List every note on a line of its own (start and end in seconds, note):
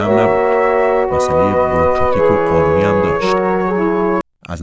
0.00 1.08 A#3
0.00 2.14 F#4
0.00 1.09 C#5
0.00 1.05 E5
1.09 2.14 B3
1.09 3.19 B4
1.09 2.12 D#5
2.12 3.20 E3
2.12 3.20 G#4
2.12 4.21 C#5
3.19 4.21 F#3
3.19 3.73 F#4
3.19 3.68 A#4
3.68 4.20 G#4
3.74 4.21 E4